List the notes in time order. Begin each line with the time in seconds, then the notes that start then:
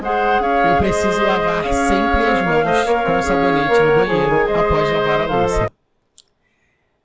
0.00 G#3 G#4 C5 F#5
0.39 C#4 C#5 F5
0.81 G#3 C5 D#5
1.62 C#4 C#5 F5
2.24 C4
2.45 A#3 A#4
2.63 A3 C5 D#5
2.85 A#3 A#4 C#5
3.03 C4
3.23 C#4 G#4
3.67 A#3 A#4
3.85 F#5
4.06 F3 G#4 G#5
4.29 D#3
4.46 G#3 C5 D#5
5.27 F3 A4 F5
5.49 D#5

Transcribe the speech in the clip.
Eu preciso lavar sempre as mãos com o sabonete no banheiro após lavar a louça.